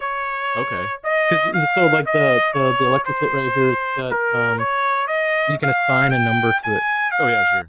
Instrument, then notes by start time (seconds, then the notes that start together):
trumpet
0.00 C#5
1.03 D#5
1.53 F5
2.05 D#5
2.53 C#5
3.05 C5
4.10 A#4
4.58 C#5
5.07 D#5
5.61 F5
6.10 G5
6.62 G#5
7.11 F5